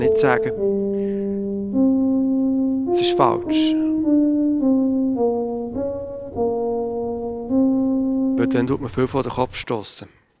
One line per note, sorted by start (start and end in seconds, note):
0.00 0.57 A3
0.57 1.72 G3
1.72 2.86 C4
2.86 3.44 F4
3.46 4.03 D#4
4.03 4.60 D4
4.60 5.16 C4
5.16 5.73 A#3
5.74 6.32 C#4
6.35 7.48 A#3
7.48 8.64 C4